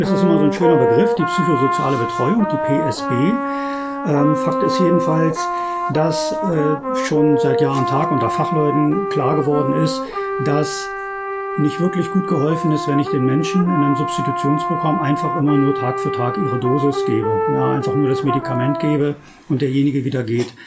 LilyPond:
\new Staff \with { instrumentName = "trombone" } { \time 4/4 \tempo 4 = 101 g4 ais4 f'2 | dis'4 cis'2 c'4~ | c'4 f'4 dis'4 cis'8 c'8 | ais4 f'2 g'4 |
c'4 g'2.~ | g'4 f'4 g'4 f'4~ | f'2 g'2 | f'8 g'8 a'4 g'8. f'16 e'4 | }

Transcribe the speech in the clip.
Das ist immer so ein schöner Begriff, die psychosoziale Betreuung, die PSB. Ähm, Fakt ist jedenfalls, dass äh, schon seit Jahr und Tag unter Fachleuten klar geworden ist, dass nicht wirklich gut geholfen ist, wenn ich den Menschen in einem Substitutionsprogramm einfach immer nur Tag für Tag ihre Dosis gebe. Ja, einfach nur das Medikament gebe und derjenige wieder geht.